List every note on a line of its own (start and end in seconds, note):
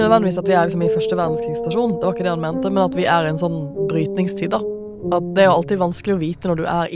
0.00 0.42 F3
0.42 0.80 G3
0.80 1.21 A3
1.23 2.49 A#3
2.51 2.91 C4
2.91 3.74 C#4
3.74 4.57 G3
4.57 4.99 G#3
5.02 5.43 F3
5.43 5.85 C#3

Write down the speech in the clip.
nødvendigvis at vi er liksom i første verdenskrigsstasjon, det var ikke det han mente, men at vi er i en sånn brytningstid, da. At det er jo alltid vanskelig å vite når du er